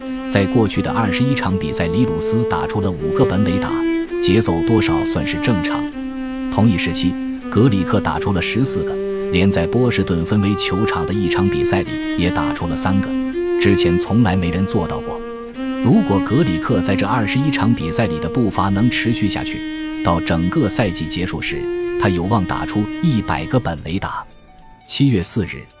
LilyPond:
\new Staff \with { instrumentName = "viola" } { \time 4/4 \tempo 4 = 81 c'4 b4 a2 | g8 b8 e'8 f'8 e'4 d'4 | c'2 b4 g4~ | g2 g'4 f'4 |
dis'8 d'8 c'4 f'4 ais4~ | ais4 c'8 cis'8 dis'8 c'8 cis'4 | ais4 dis'2.~ | dis'4 f'4 dis'2 | }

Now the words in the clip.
在过去的二十一场比赛里，鲁斯打出了五个本垒打。节奏多少算是正常。同一时期，格里克打出了十四个，连在波士顿分为球场的一场比赛里也打出了三个，之前从来没人做到过。如果格里克在这二十一场比赛里的步伐能持续下去，到整个赛季结束时，他有望打出一百个本垒打。七月四日，